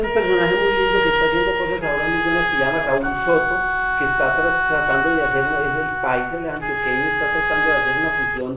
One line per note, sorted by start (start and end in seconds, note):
0.02 1.80 A#4
1.80 3.00 G#4
3.01 6.60 F#4
6.60 8.40 G#4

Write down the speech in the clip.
un personaje muy lindo que está haciendo cosas ahora muy buenas que se llama Raúl Soto, que está tratando de hacer, es el país, el antioqueño, está tratando de hacer una fusión